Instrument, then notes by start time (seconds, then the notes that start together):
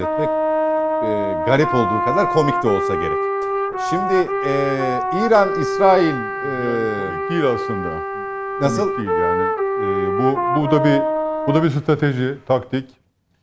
trombone
0.00 D#4
1.60 F4
2.65 G4
3.72 F#4
4.26 G4
4.79 F#4
5.33 G4
9.05 A4
9.57 G4
10.34 F4
10.61 D#4